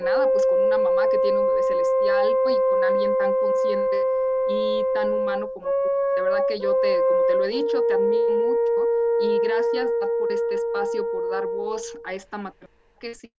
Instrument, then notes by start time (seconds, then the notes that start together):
horn
0.00 C5
5.61 C#5
6.59 C5
7.51 A#4